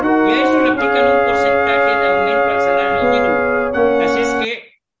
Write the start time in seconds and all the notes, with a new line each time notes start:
0.00 D#4 F#4 A#4 F#5
0.38 C5
0.72 C#4 C#5 F5
0.79 G#4
3.00 B3
3.73 A#3 C#4 F#5